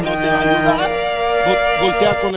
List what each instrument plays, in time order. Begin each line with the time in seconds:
0.00 cello D#3, viola A#4, violin D#5 G5
0.78 cello A#3, violin D5 F5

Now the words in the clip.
no te va a ayudar? Voltea con